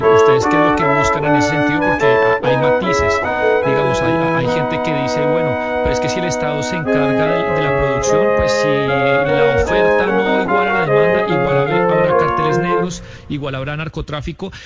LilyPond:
<<
  \new Staff \with { instrumentName = "trumpet" } { \time 4/4 \tempo 4 = 149 cis''4 d''4 e''4 fis''4~ | fis''8 gis''8 a''4 gis''8 fis''8 e''4 | fis''4 gis''2 fis''4~ | fis''1~ |
fis''4 gis''4 e''2 | dis''2 f''4 fis''4 | gis''4 fis''4 f''4 dis''4 | f''8 fis''8 f''8 dis''8 cis''4 c''4 | }
  \new Staff \with { instrumentName = "horn" } { \time 4/4 a'1~ | a'8 b'8 cis''4 b'4 gis'4 | b'1~ | b'1~ |
b'4 dis''4. c''8 cis''4 | c''2 cis''2 | c''4 ais'4 gis'8 ais'8 c''4 | cis''4 c''4. ais'4 a'8 | }
  \new Staff \with { instrumentName = "trombone" } { \time 4/4 e'4 fis'4 e'4 d'4~ | d'4 e'4 dis'4 e'4 | dis'4 e'2 dis'4~ | dis'1~ |
dis'4 gis'2.~ | gis'2. ais'4 | dis'4 cis'8 dis'8 f'8 fis'8 gis'4~ | gis'4 a'4 f'2 | }
  \new Staff \with { instrumentName = "tuba" } { \time 4/4 a4 d'4 cis'4 d'4~ | d'4 a4 b4 cis'4 | b8 a8 gis8 fis8 e4 b4~ | b1~ |
b4 c'4 cis'4 cis4 | gis2 cis'4 ais4 | gis4 ais8 c'8 cis'4 gis8 fis8 | f8 cis8 f4 ais4 f4 | }
>>